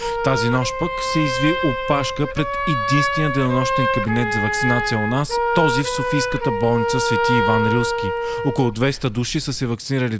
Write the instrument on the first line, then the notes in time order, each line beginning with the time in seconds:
oboe
0.00 A#4
0.60 C5
2.35 C#5
3.48 C5
4.07 G#4
5.29 A#4
5.83 B4
6.40 A#4